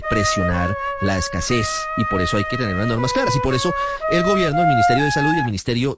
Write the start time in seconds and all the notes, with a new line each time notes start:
0.01 D#5
0.52 C#5
1.48 D#5
2.96 B4
3.49 C#5
4.00 D#5
4.51 F5
4.97 G#5